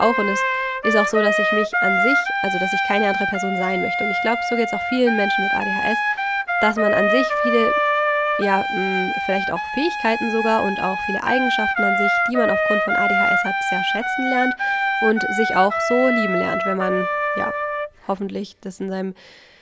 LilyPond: \new Staff \with { instrumentName = "trumpet" } { \time 4/4 \tempo 4 = 107 c''4. d''8 dis''4 f''4 | g''2 f''2~ | f''4 g''4 gis''4 g''8 f''8 | dis''4 d''2 g''4~ |
g''4 gis''2. | g''4 f''4 dis''4 f''4 | g''4 fis''4 g''4 fis''4 | e''2 d''2 | }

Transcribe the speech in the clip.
auch. Und es ist auch so, dass ich mich an sich, also dass ich keine andere Person sein möchte. Und ich glaube, so geht es auch vielen Menschen mit ADHS, dass man an sich viele ja, mm, vielleicht auch Fähigkeiten sogar und auch viele Eigenschaften an sich, die man aufgrund von ADHS hat, sehr schätzen lernt und sich auch so lieben lernt, wenn man, ja, hoffentlich das in seinem,